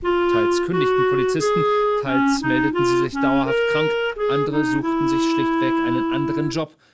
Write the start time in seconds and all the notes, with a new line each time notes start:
0.02 F4
0.70 F#4
1.37 G#4
2.04 C#4
2.39 D#4
2.72 F4
3.12 C#4
3.45 A#4
4.16 G#4
4.49 D#4
4.81 E4